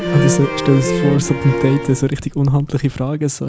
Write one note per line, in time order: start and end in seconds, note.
0.00 0.41 F3
0.00 0.40 F4
0.00 0.84 A#4
0.00 0.41 D5
0.40 0.81 D#3
0.40 0.81 G4
0.40 1.22 C5
0.81 1.23 F3
0.81 1.02 F4
0.81 1.21 A4
1.03 1.22 D#4
1.21 2.08 A#2
1.21 2.03 C#4
1.21 2.02 F4
1.21 2.07 A#4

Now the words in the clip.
Und dann so- stell dir das vor, so beim Daten, so richtig unhandliche Fragen, so